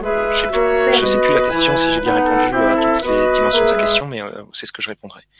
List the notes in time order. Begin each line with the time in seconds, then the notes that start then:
0.00 G#3 G#4 B4 E5
0.49 A#3 F#4 C#5
1.00 B3 B4 D#5
1.49 E3 E4 G#5
2.01 B3 D#4 F#5
2.24 A4
2.50 C4 E4 G4 E5
2.76 A4
3.01 B3 F#4 B4 D#5
3.51 A#3 G#4 E5
3.75 G#3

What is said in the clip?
je je sais plus la question si j'ai bien répondu à toutes les dimensions de sa question, mais euh, c'est ce que je répondrai.